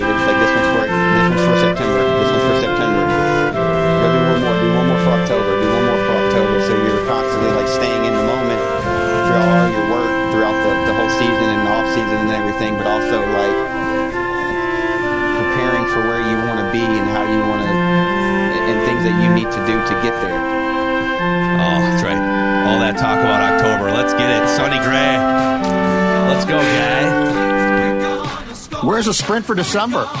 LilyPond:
<<
  \new Staff \with { instrumentName = "clarinet" } { \time 4/4 \tempo 4 = 68 c''4. d''8 e''4 f''4 | e''4 d''2. | e''2 f''4 g''4~ | g''1 |
a''2 g''2 | a''2 g''2 | a''4 g''4 f''4 d''4 | e''4 d''4 c''4 b'4 | }
  \new Staff \with { instrumentName = "oboe" } { \time 4/4 g'4 a'8 b'8 c''4. b'8 | c''2 b'2 | c''1~ | c''1~ |
c''4 d''2 c''4~ | c''2 d''4 c''4~ | c''4 b'4 a'4 g'4~ | g'4 a'4 g'8 fis'8 g'4 | }
  \new Staff \with { instrumentName = "clarinet" } { \time 4/4 e'4 f'4 g'4 f'4 | g'4 a'4 g'2~ | g'2 f'4 e'4~ | e'2~ e'8 f'8 g'8 e'8 |
f'2. e'4 | f'2. e'4 | f'8 e'8 d'4 c'4 d'4 | c'4. a8 d'2 | }
  \new Staff \with { instrumentName = "cello" } { \time 4/4 c'4 f4 c4 d4 | e4 f4 g2 | c'4. ais8 a8 f8 c'4~ | c'2~ c'8 d'8 e'8 c'8 |
f'8 e'8 d'8 c'8 ais4 c'4 | f8 g8 a8 f8 ais4 c'4 | f4 g4 a4 b4 | c'4 fis4 d4 g4 | }
>>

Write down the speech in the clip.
It was like this one's for this one's for September. This one's for September. Go do one more. Do one more for October. Do one more for October. So you're constantly like staying in the moment throughout all your work throughout the, the whole season and the off season and everything, but also like preparing for where you want to be and how you want to and things that you need to do to get there. Oh, that's right. All that talk about October. Let's get it. Sonny Gray. Let's go, guy. Where's a sprint for December?